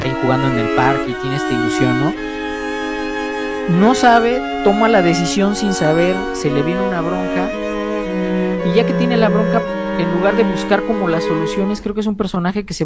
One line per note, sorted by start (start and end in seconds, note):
0.00 1.08 C#4
0.00 1.09 E4
0.00 0.53 A#4
0.00 1.07 E5
0.53 1.05 G#4
1.05 4.30 D#4
1.05 2.12 F#4
1.05 2.15 F#5
1.11 2.13 D#4
2.13 4.27 C4
2.13 5.36 G#4
2.13 3.77 G#5
3.77 4.30 F#5
4.30 6.45 C#4
4.30 5.38 C#4
4.30 5.35 F5
5.35 6.45 A#3
5.35 7.52 F#4
5.35 6.42 F#5
6.45 6.94 B3
6.45 6.96 B3
6.45 8.58 D#5
6.94 7.48 A#3
6.94 7.50 C#4
7.51 8.05 G#3
7.51 8.58 D#4
7.51 9.65 B4
8.05 8.57 F#3
8.57 9.64 F3
8.57 9.66 G#3
8.57 10.71 C#5
9.64 10.71 G3
9.64 11.82 D#4
9.64 10.72 A#4
10.71 11.79 G#3
10.71 11.80 G#4
10.71 11.78 B4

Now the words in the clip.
ahí jugando en el parque y tiene esta ilusión, ¿no? No sabe, toma la decisión sin saber, se le viene una bronca y ya que tiene la bronca, en lugar de buscar como las soluciones, creo que es un personaje que se